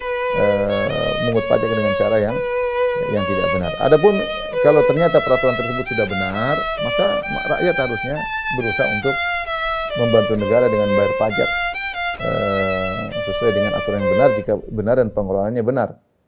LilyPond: \new Staff \with { instrumentName = "violin" } { \time 4/4 \tempo 4 = 133 b'4. cis''8 dis''4 cis''4~ | cis''4 b'2 cis''4 | dis''2 b'4 e''4~ | e''4 g''8 f''8 e''4 d''4 |
g''2 a''4 g''4 | f''4 e''4 d''4 c''4~ | c''4 f''4 g''8 f''8 e''4~ | e''4 d''2 c''4 | }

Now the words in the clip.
e, mengut pajak dengan cara yang yang tidak benar. Adapun kalau ternyata peraturan tersebut sudah benar, maka rakyat harusnya berusaha untuk membantu negara dengan bayar pajak e, sesuai dengan aturan yang benar jika benar dan pengelolaannya benar.